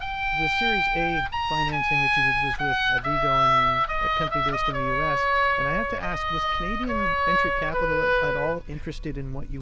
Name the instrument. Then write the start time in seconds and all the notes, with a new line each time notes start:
oboe
0.00 G5
1.31 A#5
1.72 G#5
2.58 F#5
3.03 E5
3.87 D#5
4.30 E5
4.51 D#5
4.73 C#5
6.01 D#5
6.87 C#5
7.72 B4